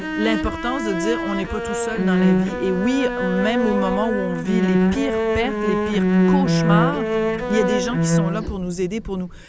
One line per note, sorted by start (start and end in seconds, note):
0.00 0.45 D#4
0.45 1.44 E4
1.45 1.94 A#3
1.97 2.46 F#3
2.48 4.44 B3
4.44 4.93 F#3
4.94 5.43 A3
5.43 5.93 G#3
5.94 6.44 F#3
6.44 6.93 E3
6.93 7.39 A3
7.39 7.88 B3
7.93 8.43 E3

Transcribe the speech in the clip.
l'importance de dire on n'est pas tout seul dans la vie. Et oui, même au moment où on vit les pires pertes les pires cauchemars, il y a des gens qui sont là pour nous aider, pour nous